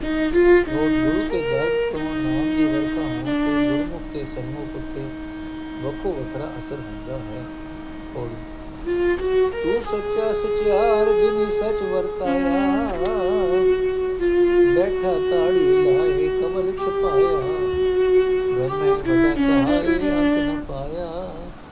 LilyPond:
\new Staff \with { instrumentName = "viola" } { \time 4/4 \tempo 4 = 93 dis'8 f'8 dis'4 ais'4 dis'4~ | dis'4 d'4 dis'2~ | dis'1~ | dis'4.~ dis'16 f'8 fis'8 ais'8 gis'8.~ |
gis'2. cis'4 | fis'2 f'4 fis'4~ | fis'2 g'4 fis'4~ | fis'4 g'8 e'8 cis'8 d'16 e'16 d'4 | }